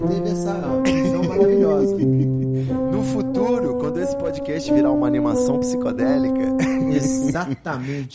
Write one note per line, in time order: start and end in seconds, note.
0.00 0.64 F3
0.66 1.32 C4
1.33 2.00 G3
2.00 2.67 C3
2.68 3.33 C4
3.33 3.99 B3
3.99 4.66 C#4
4.67 5.31 D4
5.31 5.98 B3
5.99 7.32 C4